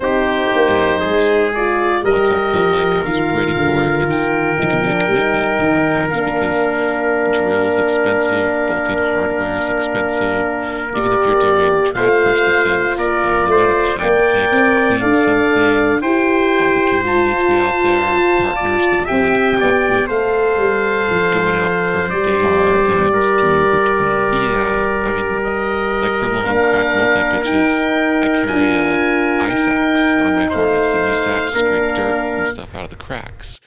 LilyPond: <<
  \new Staff \with { instrumentName = "oboe" } { \time 4/4 \tempo 4 = 59 c''4. d''8 dis''4 f''4 | g''2 f''2~ | f''2~ f''8. d''4 f''16~ | f''8. d''4 g''4 f''4 g''16~ |
g''8. a''2 g''4 f''16~ | f''4.~ f''16 d''2~ d''16~ | d''4 dis''4 f''4 g''4 | gis''4 g''4 f''2 | }
  \new Staff \with { instrumentName = "trumpet" } { \time 4/4 g'4 gis'4 ais'2~ | ais'1~ | ais'2.~ ais'8. c''16~ | c''8. ais'8 c''8 d''2 c''16~ |
c''2~ c''16 d''8 e''8 d''8 c''16~ | c''2~ c''8. ais'4~ ais'16~ | ais'1~ | ais'2 c''4 ais'4 | }
  \new Staff \with { instrumentName = "horn" } { \time 4/4 dis'4. f'8 g'4 f'4~ | f'8 dis'16 d'16 dis'4 d'2~ | d'2~ d'8. g'4 f'16~ | f'4.~ f'16 ais'4 a'4 g'16~ |
g'8. f'2 g'4 a'16~ | a'4.~ a'16 g'2~ g'16~ | g'2 d'4 dis'4 | f'4 dis'2 d'4 | }
  \new Staff \with { instrumentName = "tuba" } { \time 4/4 c'8 ais8 gis4 g8 f8 dis8 d8 | dis8 f8 g8 dis8 ais2~ | ais2.~ ais8. a16~ | a8. ais8 a8 ais8 c'8 d'4 e'16~ |
e'8. f'2 c'8 b8 a16~ | a16 g8 f4 g2~ g16~ | g2 ais4 dis'4 | d'4 dis'4 a4 ais4 | }
>>